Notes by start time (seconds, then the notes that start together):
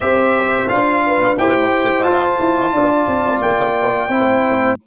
0.00 C4 G4 C5 E5
0.68 D4 F4 F5
1.06 B4
1.37 E4 G4 C5 G5
2.03 F4 A5
2.39 E4
2.72 D4 D5
3.07 C4
3.41 A#3 G5
4.08 C4 E4 C5